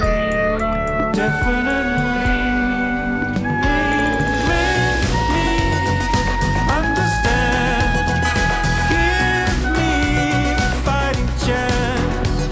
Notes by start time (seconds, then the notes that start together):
0.00 D#5
0.59 E5
1.17 F#5
3.42 G#5
5.11 A#5
6.80 G#5
9.62 F#5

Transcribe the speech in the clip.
Definitely.